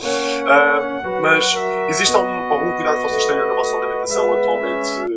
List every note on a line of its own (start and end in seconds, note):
0.00 1.03 A#3
0.00 1.03 C#4
0.00 1.02 C#5
0.00 1.55 F#5
1.03 2.04 F#3
1.03 4.08 F#4
1.03 1.51 B4
1.51 2.02 A#4
1.51 2.03 E5
2.03 3.08 B3
2.03 5.07 B4
2.03 4.07 D#5
3.08 4.07 A3
4.07 5.07 G#3
4.07 4.59 B3
4.07 5.07 E5
4.59 5.07 C#4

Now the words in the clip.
Ahm, mas existe algum, algum cuidado que vocês tenham na vossa alimentação atualmente